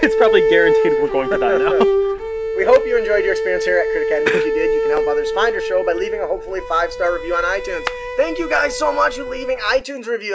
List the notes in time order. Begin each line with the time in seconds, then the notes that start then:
0.00 A4
1.08 G4
2.19 A4
6.56 B4